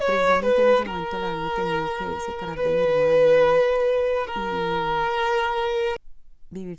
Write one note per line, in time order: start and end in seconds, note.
0.00 0.42 C#5
0.42 0.85 B4
0.86 2.56 A#4
2.56 4.27 B4
4.27 5.96 A#4